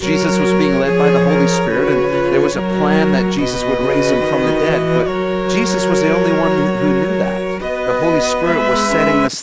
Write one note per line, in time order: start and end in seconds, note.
0.00 0.84 F#3
0.00 0.83 F#4
0.00 0.84 A#4
0.00 3.37 C#5
0.84 1.66 F3
0.84 1.26 G#4
0.84 1.71 G#4
1.27 1.69 A#4
1.66 2.51 C#3
1.66 2.11 F#4
1.66 2.54 B4
2.11 2.53 F4
2.54 3.37 F#3
2.54 8.45 F#4
2.54 3.38 A#4
3.37 3.79 B2
3.37 5.06 B4
3.37 5.06 D#5
3.80 4.19 C#3
4.19 4.62 D#3
4.65 5.05 E3
5.05 7.59 F#3
5.05 7.60 A#4
5.05 7.59 C#5
7.60 8.46 B3
7.60 9.28 B4
7.60 8.45 D#5
8.45 9.28 G#3
8.45 8.87 B3
8.45 9.28 E5
8.88 9.28 C#4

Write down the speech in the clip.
Jesus was being led by the Holy Spirit and there was a plan that Jesus would raise him from the dead. But Jesus was the only one who knew that. The Holy Spirit was setting this